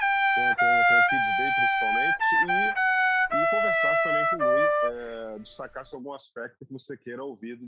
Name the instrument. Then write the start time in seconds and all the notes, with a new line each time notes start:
trumpet
0.00 G5
0.57 F5
1.08 G5
2.19 A5
2.47 G5
2.75 F#5
3.30 E5
4.39 D5